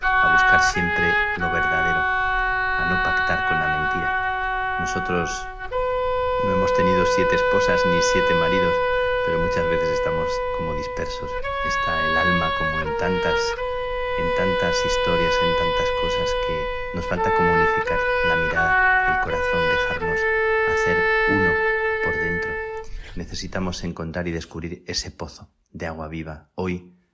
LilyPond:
\new Staff \with { instrumentName = "oboe" } { \time 4/4 \tempo 4 = 84 fis'4 gis'4 fis'2~ | fis'1 | b'1~ | b'1 |
cis''2 ais'4 b'4~ | b'1 | a'4 b'4 fis'4 b'4 | a'1 | }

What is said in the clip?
a buscar siempre lo verdadero, a no pactar con la mentira. Nosotros no hemos tenido siete esposas ni siete maridos, pero muchas veces estamos como dispersos. Está el alma como en tantas, en tantas historias, en tantas cosas que nos falta como unificar la mirada, el corazón, dejarnos hacer uno por dentro. Necesitamos encontrar y descubrir ese pozo de agua viva hoy,